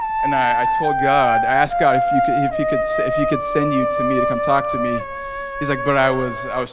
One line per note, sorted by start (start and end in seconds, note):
0.00 0.83 A5
0.83 1.66 G5
1.69 2.50 F5
2.50 3.31 D#5
3.31 4.98 D5
4.98 6.64 C#5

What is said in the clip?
and I, I told God, I asked God if you could, if you could, if you could send you to me to come talk to me. He's like, but I was, I was